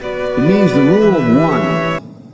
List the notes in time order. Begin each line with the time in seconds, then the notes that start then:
0.00 B3 F#4 B4 D5
1.00 E3 G4 E5
1.50 C#5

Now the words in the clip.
It means the rule of one,